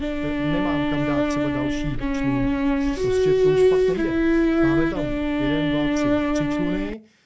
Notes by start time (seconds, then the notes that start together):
0.00 D4
1.99 C#4
2.96 F#4
3.96 E4
4.94 D4